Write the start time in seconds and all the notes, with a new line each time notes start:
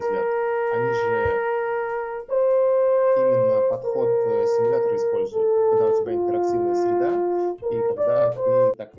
0.00 A#4
2.28 C5
3.83 A#4
5.32 A4
6.06 F4
7.62 A#4
7.96 D5
8.36 C5